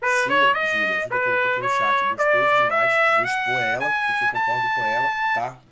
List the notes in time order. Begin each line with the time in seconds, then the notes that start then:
0.01 B4
0.29 C#5
0.54 D#5
1.10 B4
1.61 C#5
2.18 D5
2.70 E5
3.24 F#5
3.79 G#5
4.34 A5